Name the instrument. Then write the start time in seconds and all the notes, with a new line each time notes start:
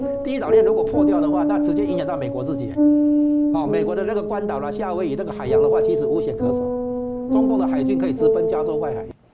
tuba
0.00 C#4
0.47 A3
0.93 D4
1.84 C#4
2.75 D4
3.65 G#3
5.47 A3
6.39 B3
7.29 C4
8.17 A3